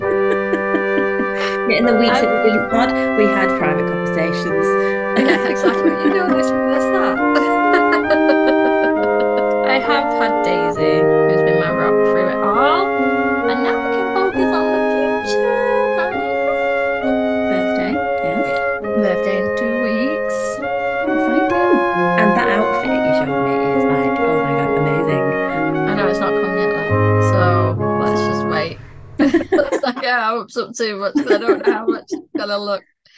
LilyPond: <<
  \new Staff \with { instrumentName = "trumpet" } { \time 4/4 \tempo 4 = 67 d''2 f''4 e''4 | d''2. dis''4 | f''4 g''4 f''2 | dis''2 f''4 fis''4 |
gis''2 f''4 fis''4 | f''4 dis''2 f''8 fis''8 | gis''4 fis''4 f''2 | dis''8 f''16 fis''16 dis''2 cis''4 | }
  \new Staff \with { instrumentName = "horn" } { \time 4/4 b'2 d''4 c''4~ | c''4 b'2 c''4 | ais'8 gis'8 g'4 c''4 ais'8 gis'8 | g'4 gis'2 ais'4 |
gis'4 c''4 cis''4 dis''4 | cis''4 c''2 cis''4~ | cis''8 c''8 cis''8 dis''8 gis'4 ais'4~ | ais'8 fis'8 gis'4. fis'8 f'4 | }
  \new Staff \with { instrumentName = "trombone" } { \time 4/4 g'1 | a'4 g'2. | f'4 dis'2 d'4 | ais4 c'4 cis'2 |
dis'4 gis'2.~ | gis'2.~ gis'8 fis'8 | f'4. dis'8 cis'2~ | cis'2 c'4 gis4 | }
  \new Staff \with { instrumentName = "tuba" } { \time 4/4 g2 b4 c'4 | f4 g2 c'4 | d'4 dis'4 gis4 ais4 | dis4 gis4 cis'8 c'8 ais4 |
c'4 gis4 cis'4 c'4 | cis'4 gis2 cis'8 dis'8 | f'8 f8 ais8 c'8 cis'8 c'8 ais8 gis8 | fis8 dis8 gis4 gis,4 cis4 | }
>>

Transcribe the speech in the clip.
In the weeks that we didn't pod, we had private conversations. Yeah, exactly. You know this from the start. I have had Daisy, who's been my rock through it all. And now I can focus on the future. My Birthday, oh, yes. Yeah. birthday in two weeks. Exciting. And that outfit you showed me is like, oh my God, amazing. I know it's not come yet though. So Oh, let's just wait. Not get our hopes up too much I don't know how much it's gonna look